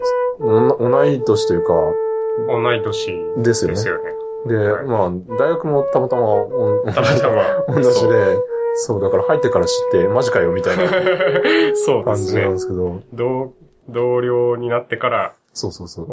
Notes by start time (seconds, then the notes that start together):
0.00 B4
0.40 A4
0.80 B4
1.17 A4
5.27 B4
5.71 C#5
6.08 B4
6.29 A#4
6.50 B4
6.93 C#5
7.69 B4
8.48 A#4
8.90 B4
10.82 F#4
11.19 G#4
12.01 F#4